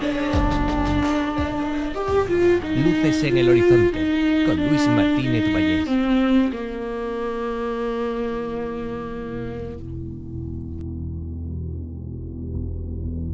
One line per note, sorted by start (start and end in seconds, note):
0.00 1.94 D4
1.94 2.27 G4
2.28 2.60 F4
2.62 3.28 D#4
3.28 3.92 F4
3.92 4.57 D#4
4.57 5.22 D4
5.23 5.86 D#4
5.86 6.51 C4
6.52 9.78 A#3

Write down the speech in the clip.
Luces en el horizonte con Luis Martínez Vallés.